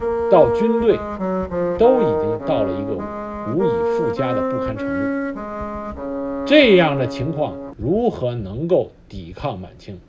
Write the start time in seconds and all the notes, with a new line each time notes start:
0.00 A#3
0.88 G#3
1.18 F#3
1.49 F3
1.81 D#3
2.38 C#3
2.97 G#3
3.58 A#3
4.15 C4
4.74 C#4
5.34 G#3
5.95 C#3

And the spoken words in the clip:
到军队，都已经到了一个无以复加的不堪程度。这样的情况如何能够抵抗满清？